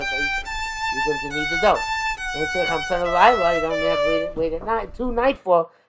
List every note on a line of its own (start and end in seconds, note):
0.00 0.43 G5
0.45 1.30 A5
1.30 1.73 F#5
1.75 2.17 A5
2.17 3.03 F#5
3.05 3.69 E5
3.69 4.34 D5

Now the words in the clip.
as Aisa. Use them to knead the dough. Then say Hamtana Laila, you don't have to wait at night, to nightfall,